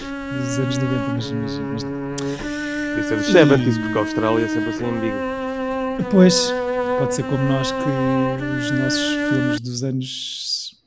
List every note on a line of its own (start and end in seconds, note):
0.00 1.19 C#4
1.19 2.39 C#3
2.42 3.58 D4
3.58 4.78 D#4
4.81 6.01 C4
6.01 7.19 B3
7.19 8.39 C4
8.39 9.58 D4